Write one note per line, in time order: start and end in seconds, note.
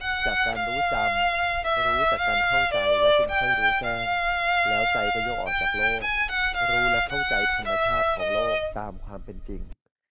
0.00 0.55 F#5
0.55 1.64 F5
1.64 2.18 E5
2.18 2.71 F5
2.71 3.26 D5
3.28 3.83 G5
3.83 5.45 F5
5.45 6.00 G5
6.01 6.29 G#5
6.29 6.54 F#5
6.54 7.08 F5
7.09 7.64 F#5
7.65 8.18 E5
8.18 8.72 D#5